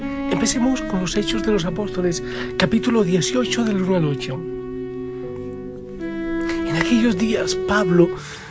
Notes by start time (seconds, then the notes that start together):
0.00 C#4
0.53 D#4
1.12 E4
1.65 F#4
5.99 E4
7.07 F#4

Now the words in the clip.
Empecemos con los Hechos de los Apóstoles, capítulo 18 del 1 al 8. En aquellos días Pablo